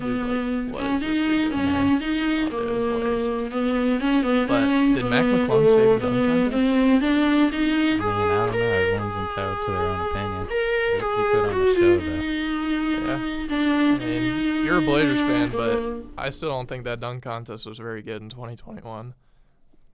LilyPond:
\new Staff \with { instrumentName = "viola" } { \time 4/4 \tempo 4 = 120 b4. cis'8 dis'4 cis'4 | dis'4 ais2 b4 | cis'8 b8 cis'4 b4 a4 | b4 c'4 d'4 dis'4 |
gis'4 ais'4 gis'2~ | gis'4 ais'4 gis'4 fis'8 f'8 | dis'2. d'4 | dis'2 d'4 ais4 | }